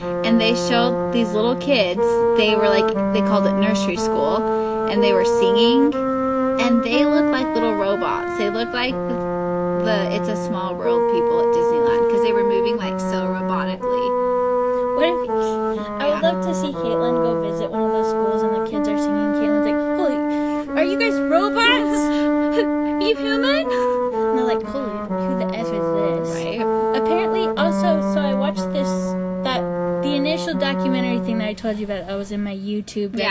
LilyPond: \new Staff \with { instrumentName = "bassoon" } { \time 4/4 \tempo 4 = 61 f2 ais8 a8 g4 | a4 ais4 c'4 d'8 dis'8 | f'4 f2 ais4~ | ais4 fis4 b4. a8 |
gis8 fis8 e4 a4 d'4~ | d'4 cis'4 d'4. cis'8 | b8 a8 gis8 fis8 e4 a4 | g4 fis4 f4 fis4 | }